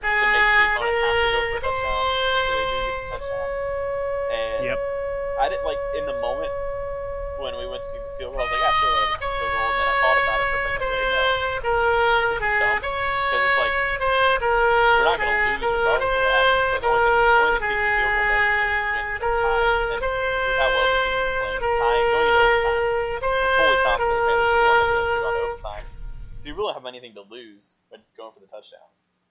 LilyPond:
\new Staff \with { instrumentName = "oboe" } { \time 4/4 \tempo 4 = 75 gis'4 ais'4 c''2 | cis''1~ | cis''2~ cis''8 dis''4 cis''8~ | cis''4. c''4 ais'4 gis'8 |
cis''4. c''8 ais'4 gis'8 ais'8 | c''4 ais'4 gis'2 | ais'4 c''2 ais'4~ | ais'4 c''4 ais'2 | }